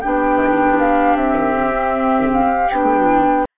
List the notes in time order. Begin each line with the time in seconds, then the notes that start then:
0.00 B3 D4 G4 G5
0.79 F5
1.15 C4 E5
1.54 C4
2.32 F5
2.69 B3 D4 G5